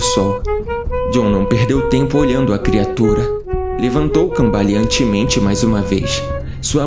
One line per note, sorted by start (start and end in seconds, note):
0.00 0.42 B4
0.44 0.65 G#4
0.65 0.86 A#4
0.89 1.73 B4
1.73 2.11 A#4
2.11 2.54 B4
2.59 2.99 F#4
2.99 3.42 G#4
3.43 4.08 F#4
4.08 4.27 G#4
4.27 4.69 A#4
4.69 5.98 B4
5.99 6.42 C#5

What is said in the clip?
sol. John não perdeu tempo olhando a criatura. Levantou cambaleantemente mais uma vez. Sua